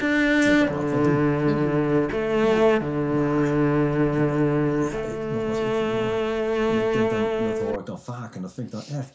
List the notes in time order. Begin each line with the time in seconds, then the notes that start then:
0.00 D4
0.68 D3
2.11 A3
2.80 D3
4.91 A3